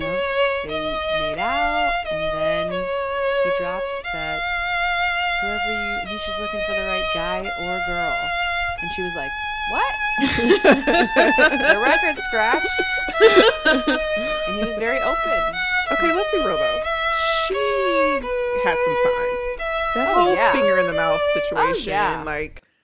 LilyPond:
\new Staff \with { instrumentName = "violin" } { \time 4/4 \tempo 4 = 89 cis''4 dis''4 f''4 dis''4 | cis''2 f''2~ | f''4 dis''2 f''4~ | f''4 gis''2. |
a''4 gis''4 fis''4. e''8 | dis''2 e''4 fis''8 e''8 | dis''4 e''4 cis''4 b'4~ | b'4 e''4 cis''4 d''4 | }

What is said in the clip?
Yep. they made out, and then he drops that whoever you he's just looking for the right guy or girl and she was like what the record scratched and he was very open okay, let's be real though. She had some signs. That Oh, whole yeah. finger in the mouth oh, situation, yeah. like